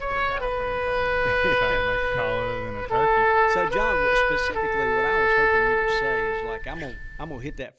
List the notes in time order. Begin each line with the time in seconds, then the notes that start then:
0.00 C#5
0.40 B4
2.89 A4
3.71 B4
4.54 A4